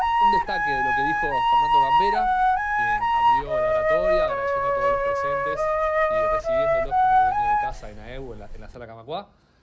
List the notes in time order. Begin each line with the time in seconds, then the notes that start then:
0.00 A#5
0.46 G#5
1.30 A#5
2.13 F#5
2.56 G#5
2.99 A#5
3.47 D#5
4.28 C#5
5.55 D#5
6.43 E5
6.88 F#5
7.31 G#5